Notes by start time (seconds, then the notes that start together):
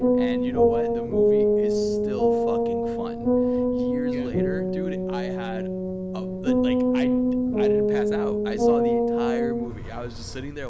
0.00 B3
0.56 A#3
1.11 G#3
2.17 A#3
3.24 B3
4.34 F#3
6.45 B3
7.52 G#3
8.58 A#3